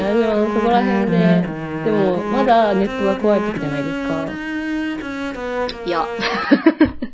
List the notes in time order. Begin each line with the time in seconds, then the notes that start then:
0.00 A#3
0.35 G#3
0.72 G3
1.07 F3
1.46 D#3
2.13 G#3
2.49 A#3
2.85 C4
3.19 G#3
3.56 C#4
4.27 D#4
5.01 C#4
5.35 B3
5.70 A#3